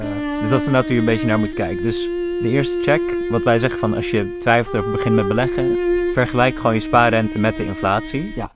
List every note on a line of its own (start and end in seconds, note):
0.01 0.78 D4
0.78 1.52 D#4
1.52 4.60 F4
4.64 5.39 G4
5.39 6.16 F4
6.17 8.47 D#4